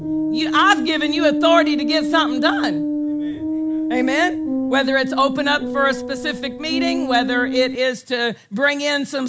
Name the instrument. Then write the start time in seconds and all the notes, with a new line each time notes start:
tuba
0.00 D#4
1.11 D4
3.35 D#4
4.45 C4
5.59 B3
6.69 C4